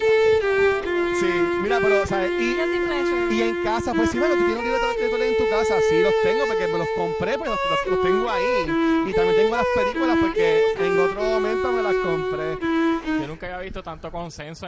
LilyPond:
\new Staff \with { instrumentName = "violin" } { \time 4/4 \tempo 4 = 145 a'4 g'4 f'2 | g'4 f'2.~ | f'4. e'8 f'4 ais'4 | a'1~ |
a'2 cis''4 fis'4 | b'4 e'4 a'4 b'4 | e'4 a'4 g'4 fis'4~ | fis'2~ fis'8 e'4 dis'8 | }